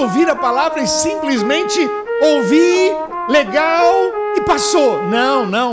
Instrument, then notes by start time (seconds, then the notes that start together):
trombone
0.00 F#4
0.35 F4
0.67 D#4
1.35 G#4
2.05 A#4
2.74 D#4
3.10 F4
3.45 F#4
3.79 A#4
4.13 G#4